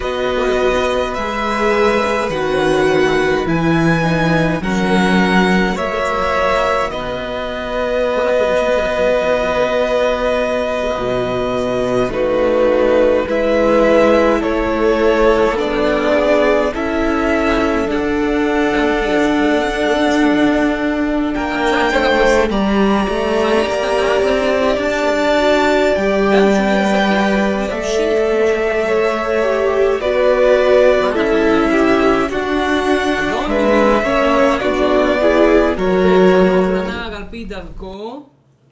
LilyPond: <<
  \new Staff \with { instrumentName = "violin" } { \time 4/4 \tempo 4 = 52 dis''4 e''4 fis''4 gis''4 | fis''4 e''4 dis''2~ | dis''2~ dis''8 b'4 e''8~ | e''8 cis''4 d''4 e''4 fis''8~ |
fis''2~ fis''8 g''4 ais''8~ | ais''4. a''4 g''4. | e''2 d''4 e''4 | fis''4 e''4 d''4 cis''4 | }
  \new Staff \with { instrumentName = "violin" } { \time 4/4 b'1 | ais'4 cis''4 b'2~ | b'2~ b'8 fis'4 b'8~ | b'8 a'4. gis'8 a'4.~ |
a'2~ a'8 ais'8 c''8 d''8~ | d''1~ | d''4 cis''4 b'4 a'8 g'8 | fis'4 b'8 cis''8 fis'8 gis'8 ais'4 | }
  \new Staff \with { instrumentName = "viola" } { \time 4/4 fis'4 gis'4 fis'4 e'8 dis'8 | cis'4 fis'2.~ | fis'2~ fis'8 dis'4 e'8~ | e'4. d'4 e'4 d'8~ |
d'2.~ d'8 g'8~ | g'2 fis'8 g'8 b'4 | a'4. g'8 fis'4 e'4 | d'4. cis'8 d'8 e'8 fis'4 | }
  \new Staff \with { instrumentName = "cello" } { \time 4/4 b4 gis4 dis4 e4 | fis4 ais4 b2~ | b4. b,4 a4 gis8~ | gis8 a4 b4 cis'4 d'8~ |
d'2~ d'8 ais8 a8 g8 | a8 ais8 c'8 d'4 g4. | a2 b4 cis'4 | d'4 gis8 ais8 b4 fis4 | }
>>